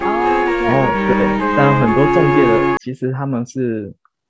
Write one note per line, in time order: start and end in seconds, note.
0.00 0.21 C#4
0.00 0.93 F4
0.00 0.46 G#4
0.00 1.38 C#5
0.25 0.46 C4
0.46 0.69 A#3
0.46 1.38 A#4
0.72 0.93 G#3
0.93 1.40 G3
0.93 1.86 D#4
1.38 1.87 G#3
1.38 2.77 G#4
1.38 1.86 C5
1.86 2.77 C#3
1.86 2.77 F4
1.86 2.77 C#5